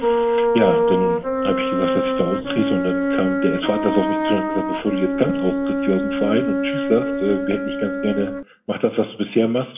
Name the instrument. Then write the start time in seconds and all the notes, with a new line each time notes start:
bassoon
0.00 A#3
1.22 C4
2.43 C#4
3.62 D#4
4.83 C#4